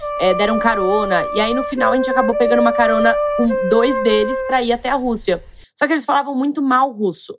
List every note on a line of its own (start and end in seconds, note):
0.00 1.73 D5
1.76 2.31 C5
2.31 3.47 D5
3.48 4.63 C5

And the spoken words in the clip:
é, deram carona. E aí no final a gente acabou pegando uma carona com dois deles pra ir até a Rússia. Só que eles falavam muito mal russo.